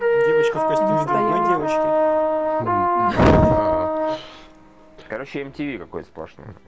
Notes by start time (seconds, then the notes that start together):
0.00 A#4
0.54 D#4
1.06 F4
1.60 D#4
2.65 F4
3.14 D#4